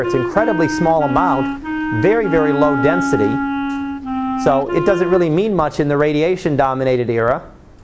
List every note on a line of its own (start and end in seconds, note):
0.00 0.31 F4
0.31 0.93 D#4
0.96 1.58 C#4
1.61 2.20 D#4
2.20 4.02 C#4
4.02 4.64 C4
4.65 5.27 F4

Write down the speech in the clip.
It's an incredibly small amount, very, very low density. So it doesn't really mean much in the radiation dominated era.